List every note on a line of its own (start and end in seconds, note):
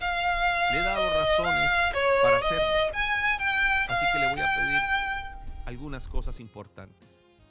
0.00 0.95 F5
0.95 1.44 D#5
1.44 1.92 F5
1.93 2.41 C#5
2.41 2.90 D#5
2.93 3.39 G#5
3.39 3.87 G5
3.88 4.36 F5
4.36 5.33 G5